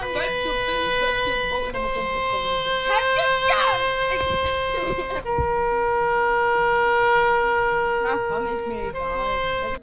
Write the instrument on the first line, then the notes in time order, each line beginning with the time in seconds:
oboe
0.01 B4
1.73 C5
5.25 A#4
8.93 C5